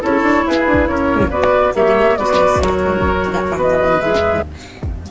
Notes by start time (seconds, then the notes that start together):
0.00 C#4 E4 A4 C#5
0.22 D4
0.45 E4 G#4 B4
0.66 D4
0.87 C#4 A#4 C#5
1.30 B3 F#4 B4 D5
1.74 A#3 G4 C#5 E5
2.17 B3 F#4 B4 D5
2.60 F#3 A#4 C#5
3.55 B3 B4 D#5
4.00 G#3 G#4 E5